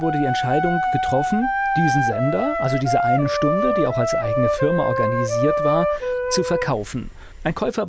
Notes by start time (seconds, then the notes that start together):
0.00 F#5
1.41 G5
2.11 E5
2.84 F5
3.17 D5
3.89 E5
4.22 D5
4.58 C5
5.28 D5
6.00 B4